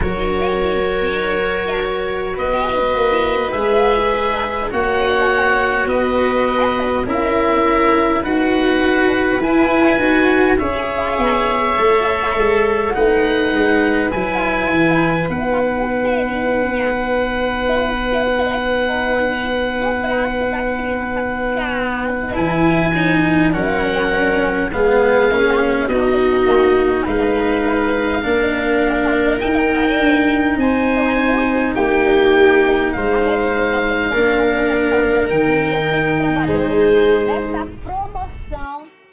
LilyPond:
<<
  \new Staff \with { instrumentName = "oboe" } { \time 4/4 \tempo 4 = 51 cis''2 dis''4 e''4 | fis''4 dis''4 e''4 fis''4 | gis''4 e''2 fis''4 | gis''4 fis''2.~ |
fis''2. gis''4 | fis''4 f''4 dis''4 f''4~ | f''4 g''4 gis''4 g''4 | f''2 g''4 c''4 | }
  \new Staff \with { instrumentName = "viola" } { \time 4/4 ais'2 b'2 | cis''4 b'4 ais'4 b'4~ | b'4 cis''2 b'4~ | b'1~ |
b'1 | ais'4 gis'4 fis'4 b'4 | ais'2 c''4 g'4 | c''4 ais'2 gis'4 | }
  \new Staff \with { instrumentName = "cello" } { \time 4/4 fis'2. gis'4 | fis'2 e'4 fis'4 | e'8 fis'8 gis'4 a'4 dis'4 | e'4 dis'2.~ |
dis'2. e'8 dis'8 | cis'4 b8 cis'8 dis'2 | d'4 dis'2.~ | dis'4 d'4 dis'2 | }
  \new Staff \with { instrumentName = "tuba" } { \time 4/4 fis2 b8 ais8 gis4 | ais4 b4 cis'4 dis'4 | e'8 dis'8 cis'8 b8 a8 gis8 a8 gis8 | fis8 e8 b2.~ |
b2. e4 | fis4 gis8 ais8 b8 ais8 gis4 | ais4 dis'8 d'8 c'4 ais4 | gis4 ais4 dis4 gis4 | }
>>